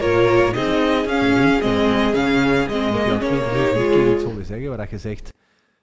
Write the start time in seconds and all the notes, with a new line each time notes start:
0.00 A#3 F4 A#4 C#5
0.53 C4 D#4 G#4 D#5
1.05 C#4 F5
1.61 G#3 C4 D#5
2.13 C#3 C#4 F5
2.68 G#3 C4 D#5
2.93 A#3
3.07 C4
3.18 A#3 C#4 C#5
3.50 D#4 G4
3.74 G#3 F4 G#4